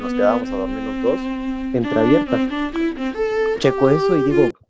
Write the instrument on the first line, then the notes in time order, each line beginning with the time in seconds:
viola
0.00 B3
0.44 C4
1.84 D4
2.27 C4
2.50 D4
2.73 E4
2.97 C4
3.14 A4
3.63 G4
4.30 F4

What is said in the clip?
nos quedábamos a dormir los dos, entreabierta. Checo eso y digo,